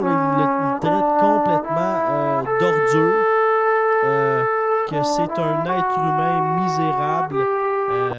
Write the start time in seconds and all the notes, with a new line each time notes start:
0.00 C#4
0.83 D4
1.63 E4
2.45 A4
4.91 D4
5.28 E4
5.67 F#4
7.30 G4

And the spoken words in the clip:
là, il le il traite complètement d'ordure, que c'est un être humain misérable,